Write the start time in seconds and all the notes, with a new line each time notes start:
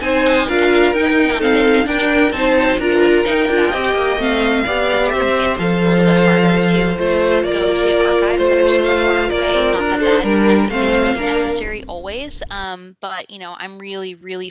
0.00 C4 D#4 C5 G#5
0.47 D4 F4 A#4 F5
0.93 D#4 G5
1.38 C4 A4 F5
1.84 D4 A#4 G5
2.31 C4 D#4 C5 A5
2.78 D4 F4 A#4 A#5
3.25 D#4 G5
3.48 D4 F4
3.71 C4 G4 D#5
3.94 A#3
4.16 A3 C4 F5
4.65 B3 G4 D5
5.10 C4 C5 E5
5.58 F3 A4 F5
6.97 A3 F4 C5
7.43 A#3 A#4 D5
8.37 A3 C5
8.83 F5
9.28 A#3 A#4 D5
9.54 C4
9.76 D4 A#4
9.99 D#4 A4 C5
10.22 G3 D4 A#4
10.69 A3 C4 C5 F5
11.15 A#3 D4 A#4